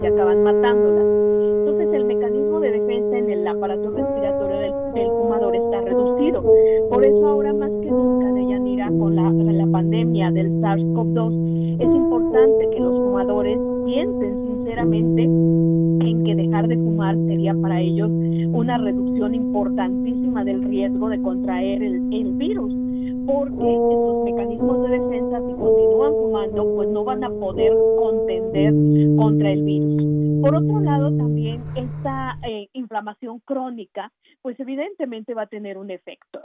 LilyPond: \new Staff \with { instrumentName = "tuba" } { \time 4/4 \tempo 4 = 61 gis1 | cis'4 ais4 b8 a8 gis4 | b4 e2. | e'8 a8 b2 e4~ |
e2. b4~ | b1 | ais4 b4 a4 gis4 | a4 d2. | }